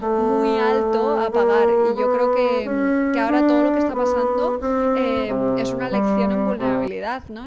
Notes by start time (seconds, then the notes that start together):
0.00 A3
1.31 A#3
1.94 B3
2.64 C#4
3.27 D4
3.92 B3
4.60 C4
5.27 C3
5.90 G3
6.58 C3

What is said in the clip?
muy alto a pagar. Y yo creo que, ahora todo lo que está pasando eh, es una lección en vulnerabilidad, ¿no?